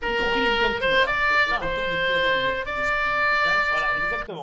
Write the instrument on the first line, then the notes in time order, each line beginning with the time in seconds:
oboe
0.01 A#4
0.81 C5
1.06 D5
1.60 C5
2.65 D5